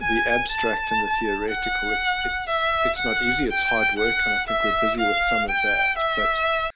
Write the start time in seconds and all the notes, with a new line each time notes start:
0.00 G#5
0.48 A5
1.47 F#5
2.47 E5
2.95 F#5
3.50 G5
3.96 F#5
4.46 E5
4.98 F5
5.47 G5
5.95 E5